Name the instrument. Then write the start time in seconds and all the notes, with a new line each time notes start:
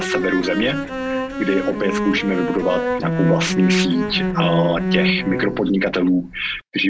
cello
0.00 F#4
0.22 F4
0.43 D#4
0.66 C#4
0.88 C4
1.30 C#4
1.74 G#3
2.16 A#3
2.59 B3
3.01 E3
3.48 F#3
3.92 G#3
4.14 F#3
4.34 E3
4.78 F#3
5.18 B2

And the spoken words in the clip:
severu země, kdy opět zkoušíme vybudovat nějakou vlastní síť uh, těch mikropodnikatelů, kteří